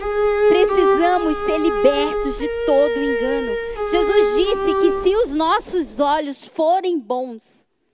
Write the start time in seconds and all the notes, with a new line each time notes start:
0.00 G#4
0.68 G4
1.00 G#4
2.39 A#4
3.75 G#4
4.45 G4